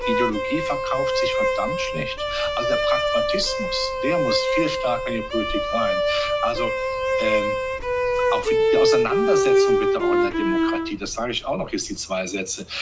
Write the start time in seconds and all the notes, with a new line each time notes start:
0.00 B4
0.32 C5
2.17 D5
3.45 C5
5.30 D5
6.55 C5
7.81 B4
8.44 A4
9.09 G4
9.99 F4
10.32 E4